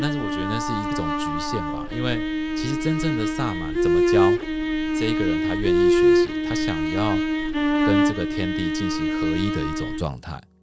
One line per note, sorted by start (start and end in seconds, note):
0.00 1.88 D4
1.90 3.74 D#4
3.74 4.37 F4
4.41 5.63 D#4
5.63 6.26 F4
6.28 7.53 D#4
7.53 8.13 D4
8.13 10.01 D#4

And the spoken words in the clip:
但是我觉得那是一种局限吧，因为其实真正的萨满怎么教这一个人，他愿意学习，他想要跟这个天地进行合一的一种状态，